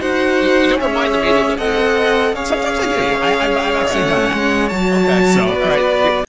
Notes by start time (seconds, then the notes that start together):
0.00 D#4 F#4 C5 F#5
0.80 C#4 G#4 C#5 E5
1.57 C4 A4 D#5 F#5
2.33 C#4 G#4 C#5 F5
3.91 A3 C#4 F#5
4.32 G#3
4.68 F#3 F#4 A5
5.46 B3 B4 D5